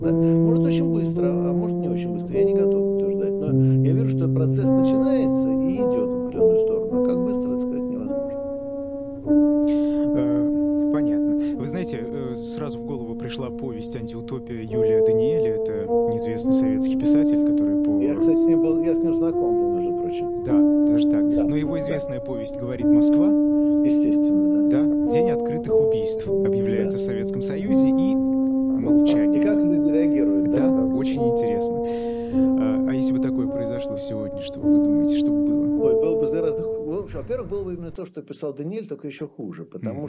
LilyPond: \new Staff \with { instrumentName = "tuba" } { \time 4/4 \tempo 4 = 52 e4 f4 g4 c4 | c'4 b8 a8 b4 cis'4 | d'2 ais2~ | ais8. a4 ais8 c'8 d'4 e'16~ |
e'8. f'4 d'4 cis'4 d'16~ | d'4.~ d'16 ais8 a8 g4~ g16 | c'4 d'4. c'8 ais4 | c'4 cis'4 d'4 a4 | }